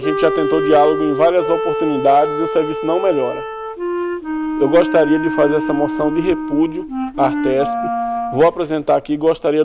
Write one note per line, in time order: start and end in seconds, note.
0.00 1.33 G4
1.35 3.76 A4
3.76 4.21 F4
4.21 6.87 D#4
6.87 7.09 C4
7.13 7.54 D4
7.54 8.43 A#3